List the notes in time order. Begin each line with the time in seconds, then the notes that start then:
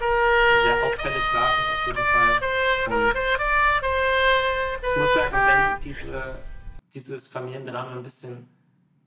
0.00 A#4
0.98 D#5
1.95 D5
2.41 C5
2.90 A#4
3.14 C5
3.38 D5
3.82 C5
4.82 B4
5.31 G4